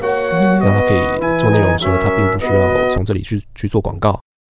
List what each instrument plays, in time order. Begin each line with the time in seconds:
0.00 tuba A#3, trombone F#4, horn C#5, trumpet F#5
0.60 tuba B3, horn B4, trumpet D#5
1.19 tuba E3, trombone E4, trumpet G#5
1.51 trombone D#4
1.79 tuba F#3, trombone C#4, horn A#4, trumpet E5
2.39 trombone B3, tuba B3, horn F#4, trumpet D#5